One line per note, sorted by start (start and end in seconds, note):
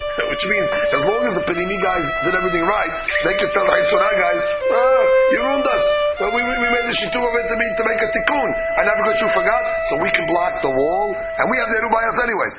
0.00 1.53 D5
1.53 3.07 E5
3.10 4.60 D5
4.60 5.37 C5
5.37 6.14 D5
6.16 6.92 F5
6.92 12.31 E5